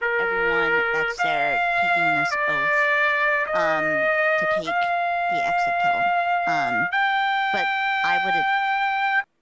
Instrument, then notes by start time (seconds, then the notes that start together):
trumpet
0.01 A#4
1.18 F5
2.30 D5
3.46 D#5
4.66 F5
6.91 G5